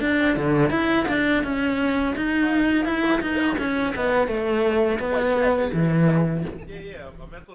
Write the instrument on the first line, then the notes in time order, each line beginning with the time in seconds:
cello
0.00 D4
0.36 D3
0.70 E4
1.07 D4
1.43 C#4
2.16 D#4
2.85 E4
3.21 D#4
3.58 C#4
3.95 B3
4.27 A3
4.99 B3
5.73 E3